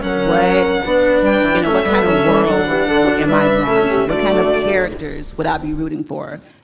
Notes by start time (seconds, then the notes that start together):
0.00 F#3 C#4 A#4 F#5
0.83 B3 D4 B4
1.21 G3 G5
1.41 E3
1.63 A3 C#4 A4 E5
1.83 G3 B3
2.04 F#3 C#4
2.26 G3
2.45 F#3 D4 F#5
2.66 E3 G4
2.86 D3 A4
3.04 F#4
3.26 G3 B4 E5
3.65 A3 C#4 A4
3.89 G4
4.08 D3 A3 F#4 D5